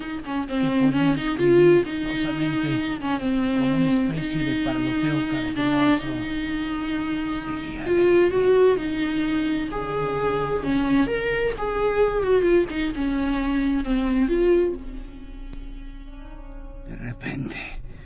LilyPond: \new Staff \with { instrumentName = "viola" } { \time 4/4 \tempo 4 = 130 dis'8 cis'8 c'4 cis'8 dis'8 f'4 | dis'2~ dis'8 cis'8 c'4~ | c'4 dis'2. | d'4 dis'2.~ |
dis'4 f'4 fis'4 dis'4~ | dis'4 gis'2 cis'4 | ais'4 gis'4. fis'8 f'8 dis'8 | cis'2 c'4 f'4 | }